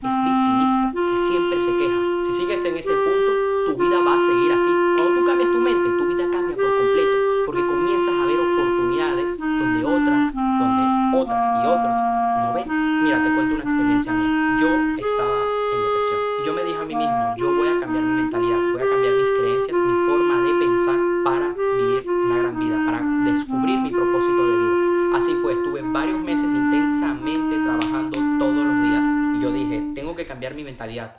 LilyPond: \new Staff \with { instrumentName = "clarinet" } { \time 4/4 \tempo 4 = 64 c'4 f'2 g'4 | f'2. g'4 | f'2 dis'8 d'8 c'4 | ais4. dis'4 d'8 dis'4 |
gis'2 ais8 f'8 dis'8 f'8 | g'4 f'2 g'8 f'8 | dis'8 d'8 c'8 f'2 dis'8 | d'4 dis'4 d'2 | }